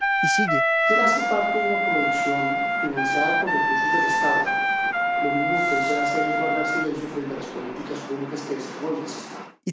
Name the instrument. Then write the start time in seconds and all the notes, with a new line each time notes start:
trumpet
0.00 G5
0.47 E5
1.18 F5
2.95 G5
3.46 A5
4.45 G5
4.92 F5